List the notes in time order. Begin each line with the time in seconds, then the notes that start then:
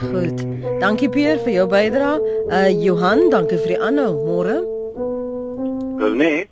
0.00 B2
0.62 B3
1.24 A#3
1.88 B3
2.14 A3
2.46 G#3
3.08 A3
4.96 B3
5.57 C4